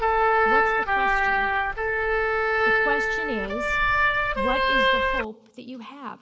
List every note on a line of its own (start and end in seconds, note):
0.00 0.86 A4
0.86 1.73 G4
1.76 3.49 A4
3.49 4.35 D5
4.35 5.22 C5